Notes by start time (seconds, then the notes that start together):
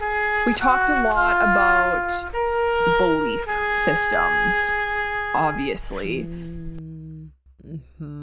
0.00 G#4
0.59 F#4
1.14 F4
2.33 A#4
3.46 G#4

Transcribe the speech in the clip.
we talked a lot about belief systems. Obviously. Mm-hmm.